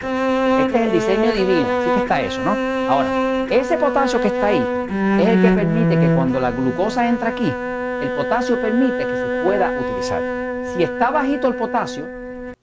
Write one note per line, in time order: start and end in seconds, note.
0.02 0.69 C4
0.69 1.37 A3
1.37 2.07 B3
2.08 3.48 C4
3.49 4.88 B3
4.89 5.23 G3
5.23 5.58 F#3
5.58 6.28 E3
6.29 12.54 B3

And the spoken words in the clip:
Este es el diseño divino, así que está eso, ¿no? Ahora, ese potasio que está ahí es el que permite que cuando la glucosa entra aquí, el potasio permite que se pueda utilizar. Si está bajito el potasio,